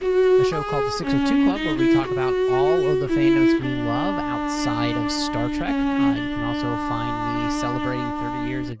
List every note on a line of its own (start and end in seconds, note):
0.01 0.51 F#4
0.51 1.03 G#4
1.03 1.54 C#4
1.55 1.77 D#4
1.77 2.03 E4
2.04 3.07 F#4
3.09 3.60 E4
3.62 5.65 D4
5.65 6.15 C#4
6.15 8.71 D4